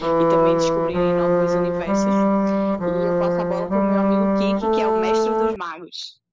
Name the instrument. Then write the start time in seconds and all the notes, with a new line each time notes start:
bassoon
0.00 E3
0.92 F3
1.86 G3
2.79 F3
3.69 G3
4.60 A3